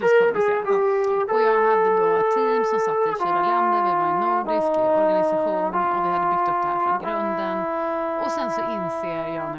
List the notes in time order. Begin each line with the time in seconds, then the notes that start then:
0.01 A#4
0.34 G#4
0.64 G4
1.28 A4
3.19 F4
4.45 D#4
5.72 F4
7.03 E4